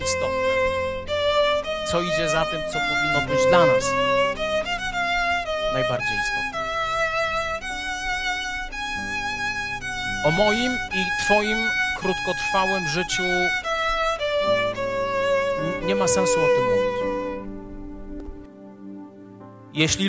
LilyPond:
\new Staff \with { instrumentName = "violin" } { \time 4/4 \tempo 4 = 110 c''2 d''4 dis''4~ | dis''4 f''4 c''4 cis''4 | dis''8 f''16 fis''16 f''4 dis''4 gis''4 | e''2 fis''2 |
gis''2 fis''2 | gis''4 fis''4 gis''2 | fis''4 e''4 d''4 cis''4~ | cis''4 b'2. | }